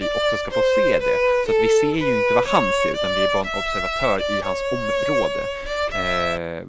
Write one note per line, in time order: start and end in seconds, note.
0.00 0.50 D5
0.50 0.99 C5
0.99 1.46 B4
1.46 1.95 A4
1.99 2.45 B4
2.45 2.94 C#5
2.94 3.43 D5
3.44 4.18 E5
4.18 4.42 D5
4.42 5.65 C#5
5.65 5.90 D5
5.91 6.37 E5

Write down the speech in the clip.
vi också ska få se det. Så att vi ser ju inte vad han ser utan vi är bara en observatör i hans område. Eh,